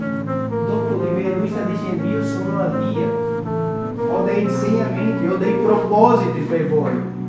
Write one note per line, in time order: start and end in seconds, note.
0.00 0.25 C#4
0.26 0.50 C4
0.50 0.97 A#3
0.97 1.21 F3
1.22 1.47 F#3
1.50 1.96 G#3
1.96 2.70 C#4
2.71 2.93 C4
2.93 3.42 A#3
3.44 3.93 A3
3.96 4.42 A#3
4.42 4.91 C4
4.94 5.42 C#4
5.42 5.89 A#3